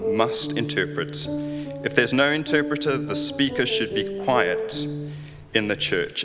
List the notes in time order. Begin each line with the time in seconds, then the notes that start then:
0.00 A3
0.40 D3
1.24 D4
1.64 C#4
2.46 D4
2.88 D3
3.07 D4
3.28 C#4
3.49 B3
3.67 A3
3.90 G3
4.32 A3
4.72 D3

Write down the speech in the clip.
must interpret. If there's no interpreter, the speaker should be quiet in the church